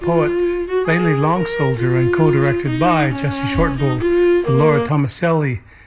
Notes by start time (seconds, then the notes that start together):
0.01 F4
0.68 F#4
0.84 G#4
1.35 A#4
1.77 F4
2.65 D#4
3.09 C#4
3.78 D#4
4.00 F4
4.43 A#3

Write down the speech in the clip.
poet Layli Long Soldier and co-directed by Jesse Shortbull with Laura Tomaselli.